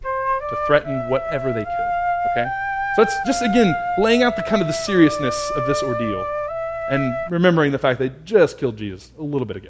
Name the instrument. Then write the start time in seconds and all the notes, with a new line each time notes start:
flute
0.03 C5
0.39 D5
0.83 E5
1.64 F5
2.43 G5
3.24 F5
4.05 E5
4.86 D5
6.47 E5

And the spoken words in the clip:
to threaten whatever they could, okay? So it's just, again, laying out the kind of the seriousness of this ordeal and remembering the fact they just killed Jesus a little bit ago.